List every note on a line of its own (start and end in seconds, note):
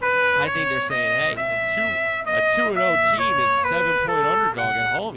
0.01 0.46 B4
0.46 0.89 C#5
0.89 1.35 D#5
1.36 2.25 E5
2.25 2.71 D#5
2.75 3.18 E5
3.18 3.64 C#5
3.64 4.07 B4
4.07 4.53 A4
4.57 4.99 F#5